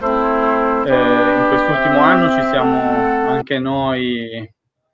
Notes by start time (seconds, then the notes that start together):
0.00 A3 C4 E4 C5
0.88 B3 D4 G4 D5
1.71 C4 E5
2.57 A3 A4 F#5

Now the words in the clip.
eh, in quest'ultimo anno ci siamo anche noi